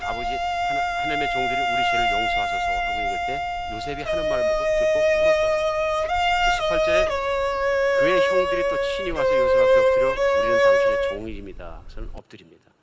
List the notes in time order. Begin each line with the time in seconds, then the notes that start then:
0.00 F5
4.05 D#5
6.08 F5
6.59 D#5
7.09 C#5
9.16 C5
10.16 C#5